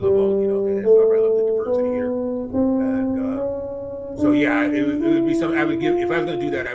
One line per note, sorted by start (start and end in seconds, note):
0.00 0.83 G3
0.83 1.65 A3
1.65 2.48 B3
2.52 3.34 C4
3.34 4.17 C#4
4.18 5.00 D4
5.00 5.81 E4
5.81 6.64 F4